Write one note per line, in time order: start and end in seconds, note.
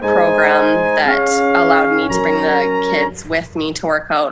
0.00 1.05 G#3
0.00 1.05 D#4
0.00 1.03 C5
0.00 1.05 G#5
1.04 2.08 C#4
1.04 3.13 C#4
1.04 2.08 G#4
1.04 2.09 F5
2.09 3.12 F#3
2.09 3.13 A#4
2.09 3.12 A#5